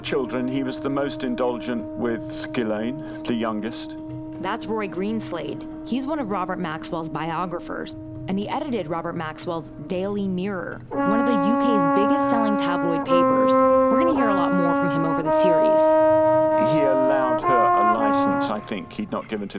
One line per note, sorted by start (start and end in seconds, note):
0.00 10.91 D#4
10.92 13.06 C#4
13.06 14.15 C4
14.17 15.24 C#4
15.24 17.42 D#4
17.43 17.97 F4
17.97 18.52 C#4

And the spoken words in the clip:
children, he was the most indulgent with Ghislaine, the youngest. That's Roy Greenslade. He's one of Robert Maxwell's biographers, and he edited Robert Maxwell's Daily Mirror, one of the UK's biggest selling tabloid papers. We're going to hear a lot more from him over the series. He allowed her a license, I think, he'd not given to